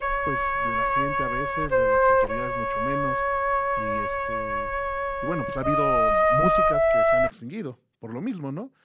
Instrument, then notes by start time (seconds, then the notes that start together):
flute
0.00 C#5
1.70 C5
2.27 C#5
5.62 D#5
6.72 E5